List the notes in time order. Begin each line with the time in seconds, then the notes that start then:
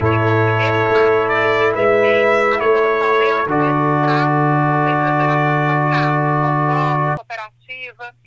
0.00 A2 E4 A4 C#5
0.88 A3
1.28 D5
1.74 G#3 B4 E5
2.60 A3 A4 C#5
3.46 D3 F#4 D5